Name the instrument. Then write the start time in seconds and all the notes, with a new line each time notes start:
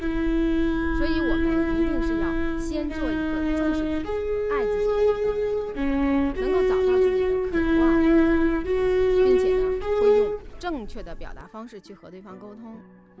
viola
0.00 E4
2.88 D#4
4.04 G#4
5.75 C#4
6.36 F#4
7.51 E4
8.65 F#4
9.81 G#4